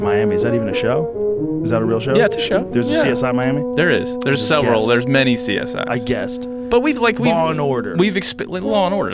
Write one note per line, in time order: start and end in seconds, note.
0.00 0.45 G#3
0.47 0.70 C#4
0.70 0.90 B3
0.90 1.13 A#3
1.13 1.36 G#3
1.38 1.59 D#3
1.59 1.82 E3
1.83 2.04 F#3
2.04 2.26 G#3
2.26 2.49 A#3
2.52 2.70 F#3
2.70 8.61 B3
8.63 9.08 C#4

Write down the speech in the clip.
Miami is that even a show? Is that a real show? Yeah, it's a show. There's Yeah. a CSI Miami. There is. There's several. guessed. There's many CSIs. I guessed. But we've like we've Law and Order. We've exp- like, Law and Order.